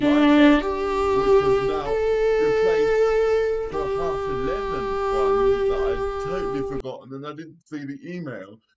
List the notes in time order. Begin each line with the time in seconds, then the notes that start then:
0.00 D4
0.61 G4
1.85 A4
3.72 G4